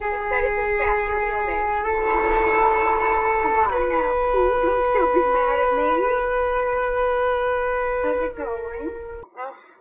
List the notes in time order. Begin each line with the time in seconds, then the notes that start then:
0.00 G#4
1.83 A4
3.70 B4
8.31 A#4